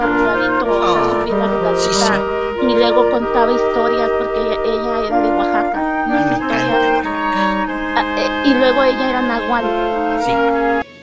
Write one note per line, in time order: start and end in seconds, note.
0.00 0.61 A#2
0.00 0.29 D4
0.00 0.63 F4
0.00 0.28 A#4
0.31 0.63 D#4
0.31 0.63 C5
0.63 0.95 A#3
0.63 1.28 F4
0.63 6.38 A#4
0.63 1.27 D5
0.95 1.26 A3
1.27 1.58 G3
1.27 2.54 G4
1.27 2.55 D#5
1.58 1.90 F3
1.92 2.24 G3
2.25 2.57 G#3
2.54 3.19 A#3
2.54 3.18 F4
2.54 3.19 D5
3.18 5.08 D#3
3.18 5.10 G4
3.18 5.10 D#5
5.08 5.72 D4
5.08 5.73 F4
5.08 5.74 F5
5.73 9.56 D#4
5.73 6.05 D#4
5.73 6.37 G5
6.07 6.39 D4
6.37 6.69 C4
6.37 7.03 C5
6.37 6.69 G#5
6.69 7.01 A#3
6.69 7.02 G5
7.03 7.33 G#3
7.03 7.67 C#5
7.03 7.66 A#5
7.33 7.65 G3
7.66 9.59 G#3
7.66 10.19 C5
7.66 9.57 G#5
9.59 10.23 A3
9.59 9.91 F4
9.59 10.82 F5
9.91 10.23 D#4
10.19 10.82 A#3
10.19 10.82 C#4
10.19 10.51 A#4
10.53 10.82 G#4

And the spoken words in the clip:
arrugadito, o sea, Oh, su piel arrugadita. sí, sí. Y luego contaba historias, porque ella, ella era de Oaxaca, unas Ay, me historias. encanta Oaxaca. Ah, eh, y luego ella era nahual. Sí.